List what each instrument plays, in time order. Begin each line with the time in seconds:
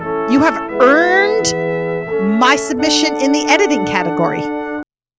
0.00 tuba A3, trombone C#4, horn E4, trumpet A4
0.67 tuba G#3, trombone B3, trumpet E5
1.36 tuba E3, horn G#4
2.05 tuba A3, trombone C#4, horn A4
2.76 trombone D4, tuba D4, trumpet F#5